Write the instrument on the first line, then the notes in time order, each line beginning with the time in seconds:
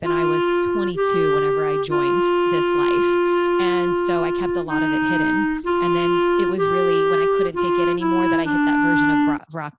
clarinet
0.03 F4
0.94 G4
1.87 F4
4.66 D#4
5.63 F4
6.56 G4
7.53 F4
7.98 E4
8.44 D4